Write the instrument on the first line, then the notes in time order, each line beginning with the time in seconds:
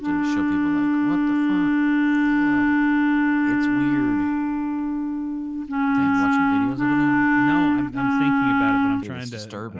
clarinet
0.00 D4
5.68 C#4
6.76 D4
7.92 C#4